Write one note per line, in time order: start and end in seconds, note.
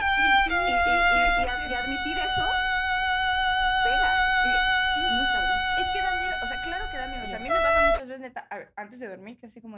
0.00 0.48 G5
0.49 1.46 F5
1.47 7.48 F#5
7.48 7.97 E5